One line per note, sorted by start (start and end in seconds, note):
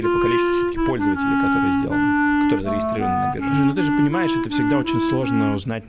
0.00 0.74 F4
0.74 0.92 E4
0.97 1.14 D4
1.14 1.87 C#4
1.87 2.61 D4
2.63 2.98 A3
2.98 3.35 B3
3.37 3.74 C#4
3.74 4.09 D4
4.09 4.46 E4
4.48 4.83 D4
4.83 5.19 E4
5.19 5.56 C#4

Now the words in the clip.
или по количеству все-таки пользователей, которые сделаны, которые зарегистрированы на бирже. Слушай, ну ты же понимаешь, это всегда очень сложно узнать,